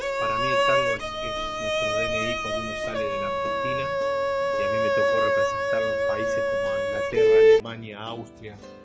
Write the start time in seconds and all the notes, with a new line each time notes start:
0.00 C#5
0.99 D#5
2.94 C#5
7.14 A4